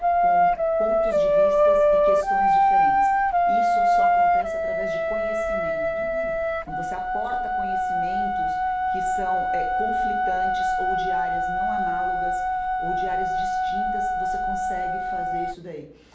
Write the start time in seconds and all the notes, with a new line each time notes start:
0.00 F5
0.56 E5
1.12 D5
2.21 G5
3.32 F5
4.42 E5
6.65 F#5